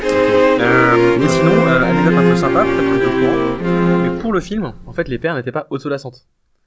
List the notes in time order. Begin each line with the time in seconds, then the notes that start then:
0.00 C4 D#4 G#4 C5
0.58 C#4 E4 G4 A#4
0.90 F4
1.18 E3 C4 G4 C5
1.81 F3 F4 A#4
2.10 G#4
2.43 A#2 C#4 G4
2.99 C3 C4 E4
3.30 A#3
3.58 F3 G#3 C4 F4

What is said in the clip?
Cool. Et sinon, anecdote un peu sympa, peut-être que tu es au courant, mais pour le film, en fait, les paires n'étaient pas autolassantes.